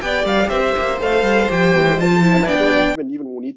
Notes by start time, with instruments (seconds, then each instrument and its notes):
0.00 cello B3, viola G4, violin D5 G5
0.24 cello G3, violin F5
0.48 cello C4, violin C5 E5
0.77 cello A#3
0.99 cello A3, viola A4, violin F5
1.22 cello G3
1.49 cello F3, viola G4, violin G5
1.75 cello E3
1.97 cello F3, viola F4, violin A5
2.22 viola E4
2.45 cello B3, viola D4, violin D5 G5